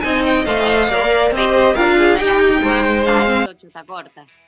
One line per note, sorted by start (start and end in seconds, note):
0.00 0.45 C4
0.00 0.45 D#4
0.00 0.90 D#5
0.00 0.22 G#5
0.25 0.45 G5
0.45 0.87 A3
0.45 0.90 C5
0.45 1.31 F5
0.87 1.30 A#3
0.87 1.35 A#4
0.87 1.33 D5
1.30 1.74 C4
1.30 1.76 G4
1.30 1.74 C5
1.30 1.75 D#5
1.74 2.18 D4
1.74 2.18 F4
1.74 1.95 A#4
1.74 2.18 F5
1.97 2.19 G#4
2.18 2.61 D#4
2.18 3.05 D#4
2.18 2.61 G4
2.18 3.04 G5
2.61 3.46 G#3
2.61 3.46 C5
3.04 3.25 D4
3.04 3.46 F5
3.25 3.46 C4